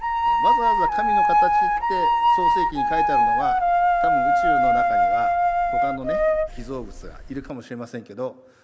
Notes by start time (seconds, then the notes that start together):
0.00 A#5
0.88 G#5
1.80 A#5
2.75 G#5
3.41 F#5
3.59 F5
6.03 D#5